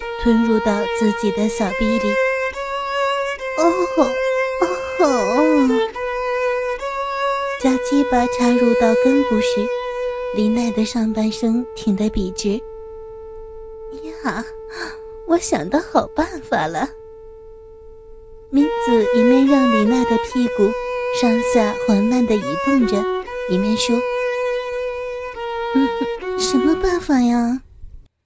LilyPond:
\new Staff \with { instrumentName = "violin" } { \time 4/4 \tempo 4 = 71 ais'2 c''4 cis''4 | c''2 b'8. a'16 b'4 | cis''4 b'2.~ | b'4 a'2.~ |
a'1~ | a'2 ais'8 b'8 cis''8 ais'8 | b'2~ b'8 cis''8 fis'8 b'8~ | b'2 ais'4 fis'4 | }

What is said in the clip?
吞入到自己的小臂里。哦吼哦吼！假鸡巴插入到根部时，李奈的上半身挺得笔直。呀，我想到好办法了。明子一面让李娜的屁股上下缓慢的移动着，一面说：“嗯，什么办法呀？